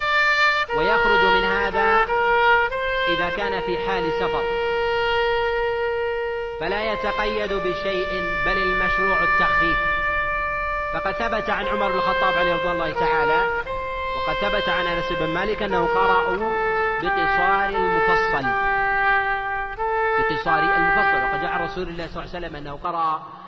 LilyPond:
\new Staff \with { instrumentName = "oboe" } { \time 4/4 \tempo 4 = 88 d''4 ais'4. a'8 ais'4 | c''4 ais'2.~ | ais'2 c''4 d''4~ | d''1~ |
d''4 c''2 ais'4 | c''2. ais'4 | a'4 g'4 a'4 g'4~ | g'4 a'4 g'2 | }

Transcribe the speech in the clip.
ويخرج من هذا إذا كان في حال سفر. فلا يتقيد بشيء بل المشروع التخفيف فقد ثبت عن عمر بن الخطاب عليه رضوان الله تعالى وقد ثبت عن أنس بن مالك انه قرأوا بقصار المفصل. بقصار المفصل وقد جاء عن رسول الله صلى الله عليه وسلم أنه قرأ